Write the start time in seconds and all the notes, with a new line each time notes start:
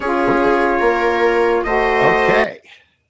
0.00 C#4 F4 G#4 C#5
0.79 A#3 A#4
1.63 A3 F#4 C5 D#5